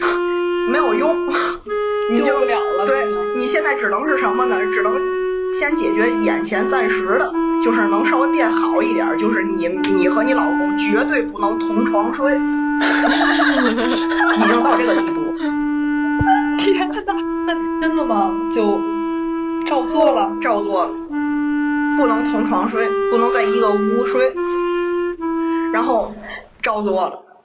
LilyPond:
\new Staff \with { instrumentName = "clarinet" } { \time 4/4 \tempo 4 = 74 f'2 gis'2~ | gis'4 fis'2 e'4 | fis'4 e'2. | d'2 e'4 d'4~ |
d'4 e'2 d'4~ | d'4 e'2.~ | e'2 d'2 | g'2 f'4 e'4 | }